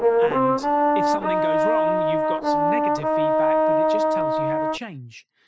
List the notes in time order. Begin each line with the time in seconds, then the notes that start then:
0.00 A#3
0.32 C4
0.61 D4
1.22 D#4
2.42 D4
3.01 D#4